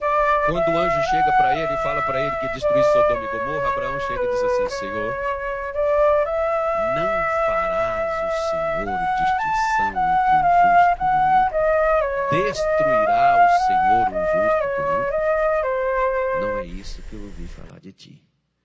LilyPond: \new Staff \with { instrumentName = "flute" } { \time 4/4 \tempo 4 = 115 d''4 e''4 fis''4 e''4~ | e''4 d''4 cis''2 | b'4 cis''2 d''4 | e''1~ |
e''4 fis''4 a''4 fis''4 | f''4 fis''4 dis''4 cis''4 | dis''4 f''4 fis''4 dis''4 | cis''4 dis''4 c''2 | }